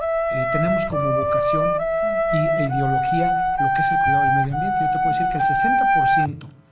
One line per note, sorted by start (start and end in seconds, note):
0.00 0.90 E5
0.91 1.78 D5
1.78 2.68 E5
2.68 3.56 F#5
3.56 4.46 G5
4.51 5.38 F#5
5.38 6.26 G5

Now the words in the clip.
eh, tenemos como vocación y, e ideología, lo que es el cuidado del medio ambiente. Yo te puedo decir que el 60%